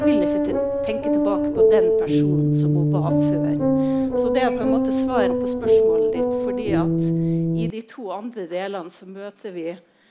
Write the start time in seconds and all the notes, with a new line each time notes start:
0.00 D4
0.52 C#4
1.02 D4
1.55 A3
2.06 D3
3.07 D4
3.59 C4
4.10 B3
4.62 C4
5.11 B3
5.64 A3
6.14 B3
6.67 E3